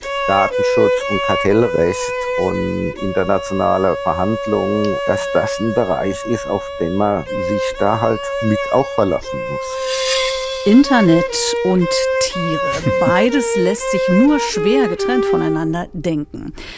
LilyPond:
\new Staff \with { instrumentName = "violin" } { \time 4/4 \tempo 4 = 122 cis''4 b'4 cis''4 b'4~ | b'2 cis''2~ | cis''1~ | cis''2~ cis''8. c''4 cis''16~ |
cis''2~ cis''8. c''4~ c''16~ | c''2 cis''8 c''8 ais'4 | c''4 cis''4 c''4 ais'4 | c''4 ais'8 gis'4 g'4. | }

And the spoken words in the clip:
Datenschutz und Kartellrecht und internationale Verhandlungen, dass das ein Bereich ist, auf den man sich da halt mit auch verlassen muss. Internet und Tiere. Beides lässt sich nur schwer getrennt voneinander denken.